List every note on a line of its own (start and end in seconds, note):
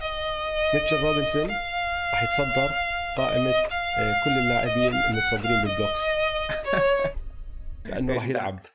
0.00 1.48 D#5
1.48 3.17 F5
3.17 3.66 D#5
3.70 4.65 F5
4.65 4.90 D#5
4.92 5.13 F5
5.13 5.38 F#5
5.43 5.65 F5
5.65 6.64 D#5
6.64 7.13 C#5